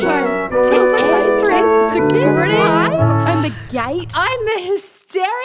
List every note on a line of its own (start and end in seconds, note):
0.00 0.49 F#3
0.00 0.51 C#4
0.00 0.49 A#4
0.00 0.25 F#5
0.25 0.49 E5
0.49 0.99 B3
0.49 1.48 B3
0.49 0.98 F#4
0.49 1.47 D5
0.98 1.47 G#3
0.98 1.97 E4
1.47 1.96 A3
1.47 2.22 A3
1.47 1.96 C#5
1.97 2.45 D3
1.97 2.46 F#4
1.97 2.95 B4
2.23 2.34 G#3
2.34 2.47 F#3
2.45 2.94 E3
2.45 2.96 G#3
2.45 3.44 E4
2.96 3.48 A2
2.96 3.45 C#4
2.96 3.49 A4